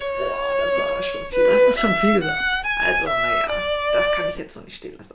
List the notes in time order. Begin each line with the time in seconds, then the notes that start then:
0.00 C#5
1.32 B4
1.76 E5
2.21 F#5
2.63 G#5
3.06 E5
3.47 D5